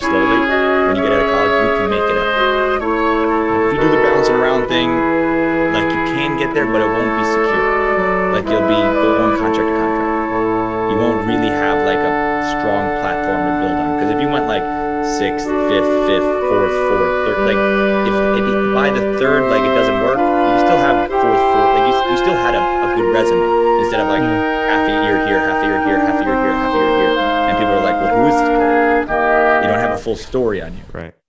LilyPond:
<<
  \new Staff \with { instrumentName = "flute" } { \time 4/4 \tempo 4 = 64 cis''8 dis''8 e''4 dis''4 cis''4 | b'2. cis''4 | d''4 e''8 d''8 cis''2 | fis''1~ |
fis''8 d''2.~ d''8~ | d''8 e''4 f''4 g''4 gis''8~ | gis''8 ais''4 g''2~ g''8~ | g''4 f''2 dis''4 | }
  \new Staff \with { instrumentName = "oboe" } { \time 4/4 gis'4 cis''4 c''4 cis''8 a'8~ | a'4 gis'2 a'4~ | a'4 b'4 a'2~ | a'1~ |
a'4. b'2~ b'8~ | b'8 c''4 b'4 c''4.~ | c''8 ais'2.~ ais'8 | c''2 ais'8 gis'8 g'4 | }
  \new Staff \with { instrumentName = "clarinet" } { \time 4/4 e'8 fis'8 gis'4. fis'8 e'4 | fis'4 e'2. | fis'4 e'2. | d'1~ |
d'8 fis'2 g'4.~ | g'4. f'4 g'4 f'8~ | f'4. dis'2~ dis'8~ | dis'2 d'4 ais4 | }
  \new Staff \with { instrumentName = "bassoon" } { \time 4/4 cis'2 gis4 a4 | dis4 e2 a4 | gis8 fis8 gis4 a4 a,4 | d1~ |
d8 d'4 b4 g4.~ | g8 c'4 d'4 e'4 f'8~ | f'8 ais4 dis'2 d'8 | c'8 ais8 gis4 ais4 dis4 | }
>>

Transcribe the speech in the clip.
slowly, when you get out of college, you can make it up there. Yeah. If you do the bouncing around thing, like you can get there, but it won't be secure. Like you'll be going contract to contract. You won't really have like a strong platform to build on. Because if you went like sixth, fifth, fifth, fourth, fourth, third, like if at the by the third, like it doesn't work, you can still have fourth, fourth, like you, you still had a, a good resume instead of like yeah. half a year here, half a year here, half a year here, half a year here. And people are like, well, who is this player? They don't have a full story on you. Right.